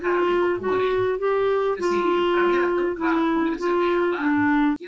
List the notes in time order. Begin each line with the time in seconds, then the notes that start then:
0.00 F4
0.59 F#4
1.18 G4
1.78 F4
2.96 E4
3.58 F4
4.17 D4